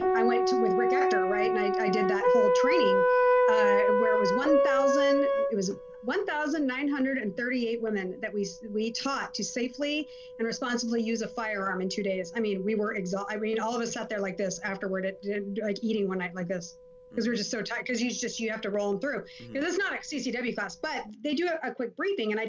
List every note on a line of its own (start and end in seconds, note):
0.00 2.21 F#4
2.21 4.43 B4
4.44 5.55 C#5
5.55 21.10 B4